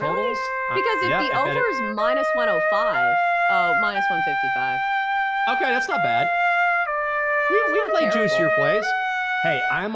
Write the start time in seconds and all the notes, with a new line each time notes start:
0.00 C5
1.97 D#5
2.93 F5
3.93 G5
5.90 F5
6.86 D5
7.87 D#5
8.82 F#5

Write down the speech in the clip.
Totals? I- because if yeah, the I bet it- over is minus 105, oh, minus 155. Okay, that's not bad. We we not play terrible. juicier plays. Hey, I'm